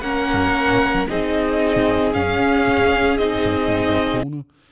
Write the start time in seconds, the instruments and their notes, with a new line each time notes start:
0.00 cello A#3, viola C#4, violin A#4 F#5
1.08 cello C4, viola D#4, violin G#4 D#5
2.12 viola C#4, cello C#4, violin F5
3.17 cello C4, viola D#4, violin D#5